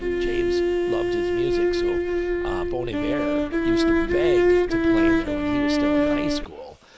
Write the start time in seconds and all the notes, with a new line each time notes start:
0.00 F4
2.91 D4
3.51 E4
4.08 F4
4.69 E4
5.25 D4